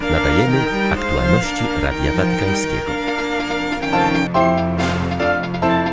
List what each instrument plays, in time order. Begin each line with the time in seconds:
0.00 cello A#3, viola D4, violin A#4 F5
0.46 cello D#3, viola D#4, violin G5
0.71 cello G3
0.94 cello G#3, violin C5 F5
1.18 cello F3
1.42 cello A#3, viola D4, violin A#4
1.90 cello D#3, viola D#4, violin G5
2.14 cello F3
2.39 cello G3
2.63 cello D#3
2.85 cello A#3, viola D4, violin F5
3.79 cello D#3, viola C#4, violin G5